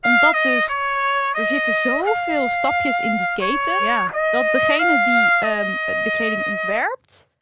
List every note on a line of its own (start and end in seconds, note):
0.03 0.33 F5
0.33 0.67 D#5
0.68 1.34 C#5
1.34 2.02 D#5
2.06 3.40 F5
3.40 4.08 C#5
4.12 4.78 D#5
4.78 5.43 F5
5.43 6.79 D#5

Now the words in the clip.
Omdat dus er zitten zoveel stapjes in die keten. Ja. dat degene die ehm, de kleding ontwerpt.